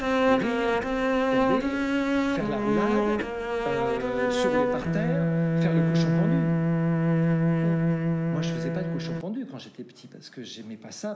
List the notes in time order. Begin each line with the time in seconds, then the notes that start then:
0.00 C4
0.42 A#3
0.83 C4
1.61 C#4
2.39 G#3
3.21 A#3
4.00 B3
4.84 E3